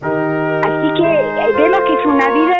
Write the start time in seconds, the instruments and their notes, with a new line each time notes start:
0.01 tuba D#3, trombone D#4, horn G4, trumpet A#4
1.01 tuba G#3, horn G#4, trumpet C5
1.51 tuba A3, trombone F4, horn C5
2.00 tuba A#3, horn A#4, trumpet C#5